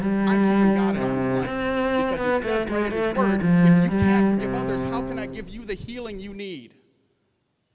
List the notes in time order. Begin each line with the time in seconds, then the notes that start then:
0.00 G3
0.95 C3
1.45 C4
2.17 B3
2.43 A3
2.68 G#3
2.90 A3
3.15 G3
3.41 F3
3.88 G3
4.37 C3